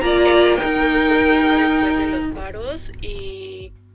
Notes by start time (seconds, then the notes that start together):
0.00 A#3 F4 D5 A#5
0.56 D#4 A#4 G5
0.62 D#4